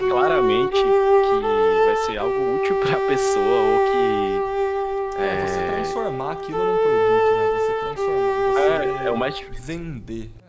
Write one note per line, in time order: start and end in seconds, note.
0.00 0.71 F#4
0.71 1.41 G4
1.41 2.14 A4
2.19 6.51 G4
6.51 7.95 A4
7.95 9.39 G4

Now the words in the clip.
claramente que vai ser algo útil para a pessoa ou que é, é, você transformar aquilo num produto, né? Você transformar, você é, é o mais vender.